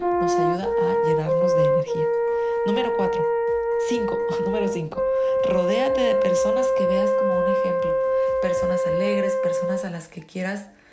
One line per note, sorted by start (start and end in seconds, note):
0.00 0.61 F4
0.62 1.24 A#4
1.25 1.86 C5
1.86 4.94 A#4
4.94 9.89 C5